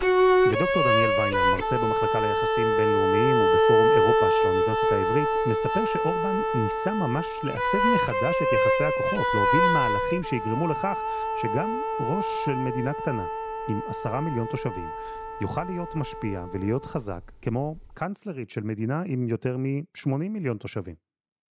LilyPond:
\new Staff \with { instrumentName = "violin" } { \time 4/4 \tempo 4 = 113 fis'4 cis''4. b'8 a'4~ | a'1~ | a'1~ | a'2~ a'16 b'4 c''8.~ |
c''4~ c''16 b'2 a'8.~ | a'1~ | a'1~ | a'1 | }